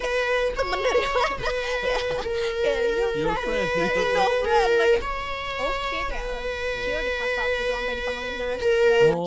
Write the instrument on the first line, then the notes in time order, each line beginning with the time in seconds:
viola
0.00 B4
0.56 C#5
1.38 B4
2.24 A#4
3.35 B4
4.45 A#4
5.01 C#5
6.10 B4
8.61 A#4